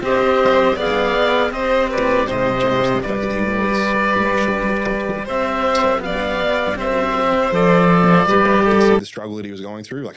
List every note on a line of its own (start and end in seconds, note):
0.00 0.75 C4
0.00 0.77 G4
0.00 0.76 C5
0.00 0.79 D#5
0.76 1.50 B3
0.76 1.51 G#4
0.76 1.51 D5
0.76 1.52 F5
1.50 2.25 C4
1.50 7.51 G4
1.50 1.90 C5
1.50 1.89 D#5
1.90 2.26 B4
1.90 2.29 D5
2.26 3.02 C3
2.26 3.01 C5
2.26 3.02 D#5
3.02 5.29 G3
3.02 5.25 B4
3.02 5.27 D5
5.25 5.98 C4
5.25 6.00 C5
5.25 6.02 E5
5.98 6.73 B3
5.98 6.77 F5
6.05 6.77 D5
6.76 7.51 C4
6.76 8.26 C5
6.76 7.53 E5
7.51 8.25 F3
7.51 8.26 A4
7.51 8.99 D5
8.25 8.99 G3
8.25 8.99 G4
8.25 8.64 B4
8.65 8.99 A4